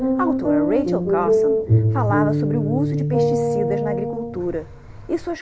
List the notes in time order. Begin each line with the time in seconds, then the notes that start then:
0.00 C4
0.44 D4
0.84 F3
1.05 G3
1.24 A3
1.68 A2
2.09 D3
3.12 A#3